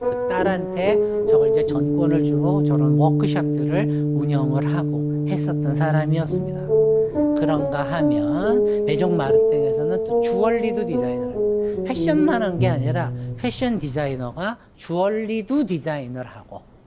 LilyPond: \new Staff \with { instrumentName = "tuba" } { \time 4/4 \tempo 4 = 143 b4 fis4 gis4 a4 | d1~ | d1~ | d2. fis4 |
a4 d'4 cis'4 d'4 | gis2 a2 | ais2 b4 gis4 | fis8 e8 fis4 b,2 | }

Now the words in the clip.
그 딸한테 저걸 이제 전권을 주고 저런 워크샵들을 운영을 하고 했었던 사람이었습니다. 그런가 하면 메종 마르땡에서는 또 주얼리도 디자인을 합니다. 패션만 한 게 아니라 패션 디자이너가 주얼리도 디자인을 하고